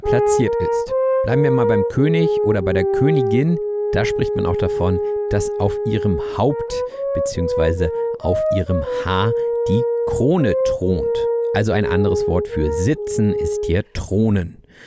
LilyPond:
\new Staff \with { instrumentName = "horn" } { \time 4/4 \tempo 4 = 139 gis'4 ais'4 c''4 ais'4~ | ais'8 gis'4. g'2 | gis'1~ | gis'2. ais'8 b'8 |
cis''4 b'4 ais'4 dis''4 | cis''8 b'8 ais'2. | c''4 ais'2 gis'4~ | gis'4 ais'4 gis'2 | }